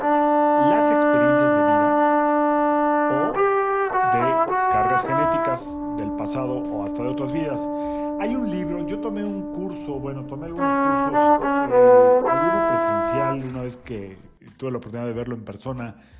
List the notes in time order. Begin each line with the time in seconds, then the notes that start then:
0.00 D4
3.35 G4
3.93 F#4
4.20 E4
4.48 F#4
5.04 E4
5.59 D4
10.57 C#4
11.12 D4
11.42 C#4
11.69 B3
12.26 E4